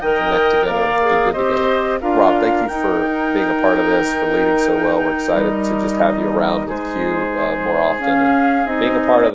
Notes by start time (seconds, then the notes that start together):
0.00 D#3 A#4 D#5 G5
0.66 A#3 D5 F5
1.01 G#4
1.31 C4 G4 C5 D#5
2.00 D4 F4 A#4 F5
2.67 D#4 G5
4.01 D#3
5.33 G3 D#5
6.67 G#3 G#4 C5
7.98 C#4 F5
8.65 C4 D#4 D#5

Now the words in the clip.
connect together and do good together. Rob, thank you for being a part of this, for leading so well. We're excited to just have you around with Q uh, more often and being a part of